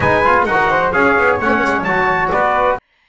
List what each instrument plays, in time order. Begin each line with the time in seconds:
0.00 double bass G#3, trombone D#4, flute B4, trumpet G#5
0.24 trombone F4
0.45 double bass D#4, trombone F#4, flute A#4, trumpet F#5
0.69 flute C5
0.92 double bass C#4, trombone G#4, flute C#5, trumpet F5
1.17 double bass B3
1.40 double bass A3, trombone C#4, trumpet F#5
1.63 double bass G#3
1.83 double bass F#3, trombone F#4, trumpet A5
2.31 double bass B3, flute B4, trumpet D5